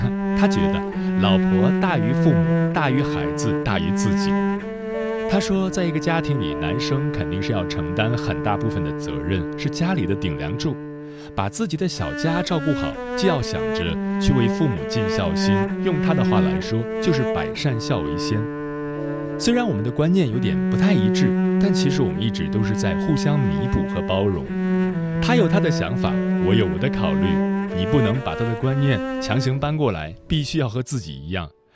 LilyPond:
\new Staff \with { instrumentName = "cello" } { \time 4/4 \tempo 4 = 65 g4 fis4 e4 d4 | g4 a4 d2~ | d1~ | d4 d'8 cis'8 b8 a8 g4 |
a8 g8 fis4 a4 d4~ | d2 fis2 | g2~ g8 fis8 e4 | fis4 g4 a8 ais8 c'4 | }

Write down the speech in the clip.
他觉得老婆大于父母，大于孩子，大于自己。他说，在一个家庭里，男生肯定是要承担很大部分的责任，是家里的顶梁柱，把自己的小家照顾好，既要想着去为父母尽孝心，用他的话来说，就是百善孝为先。虽然我们的观念有点不太一致，但其实我们一直都是在互相弥补和包容。他有他的想法，我有我的考虑。你不能把他的观念强行搬过来，必须要和自己一样，